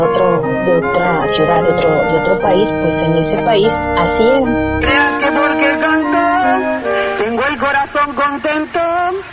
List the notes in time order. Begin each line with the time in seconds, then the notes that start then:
0.00 A#3 F4 A#4 C#5
0.41 C4 D#4 D#5
0.64 G#4
0.81 C#4 F4 F5
1.02 G4 A#4
1.20 G#3 G#4 C5 D#5
1.60 F3 F5
1.99 A#3 D4 A#4
2.39 D#3 D#4 G5
3.62 A#3 D4 F5
4.42 D#4 G5
4.83 D4 F4 G#5
5.20 D#4 G5
5.81 G#5
6.00 D4 F4 A#5
6.41 C4 D#4 D#5 G#5
6.81 A#3 G4 D5 G5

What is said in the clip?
otro de otra ciudad, de otro de otro país, pues en ese país así eran. Creas que porque canto tengo el corazón contento,